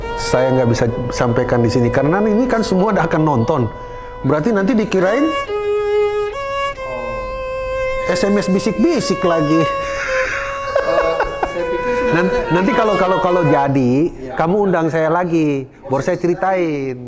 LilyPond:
\new Staff \with { instrumentName = "violin" } { \time 4/4 \tempo 4 = 140 ais'2 b'2~ | b'1~ | b'2.~ b'8. cis''16~ | cis''8. gis'2 cis''4 c''16~ |
c''1~ | c''4 cis''2~ cis''8 c''8 | cis''2. b'4~ | b'4 ais'8 b'8 cis''8 ais'8 b'4 | }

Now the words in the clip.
Saya nggak bisa sampaikan di sini karena ini kan semua udah akan nonton. Berarti nanti dikirain Oh, SMS bisik-bisik lagi. eh, saya pikir Nanti, nanti kalau kalau kalau jadi, kamu undang saya lagi, baru saya ceritain.